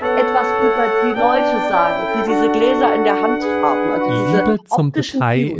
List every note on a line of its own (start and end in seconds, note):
0.00 0.57 B3
0.00 1.13 A4
0.00 1.14 C#5
0.00 1.15 F#5
0.58 1.15 A3
1.15 1.71 B3
1.15 1.71 D4
1.15 1.99 D5
1.15 2.28 G5
1.71 2.27 C#4
1.71 2.27 E4
1.99 3.40 A4
2.27 4.54 D4
2.27 3.40 F#4
2.27 4.55 F#5
3.40 3.97 G#4
3.40 4.53 B4
3.99 4.55 F#4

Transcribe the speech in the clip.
etwas über die Leute sagen, die diese Gläser in der Hand haben. Also diese Liebe zum Detail Views.